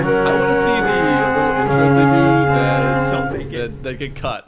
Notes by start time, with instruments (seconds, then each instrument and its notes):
0.00 double bass F#3, cello C#4, flute A#4, clarinet F#5
0.83 double bass G#3, cello C4, flute G#4
1.66 double bass C#3, cello C#4, clarinet F5
2.48 cello C4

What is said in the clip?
I want to see the little intros they do that Don't make that, it. that get cut.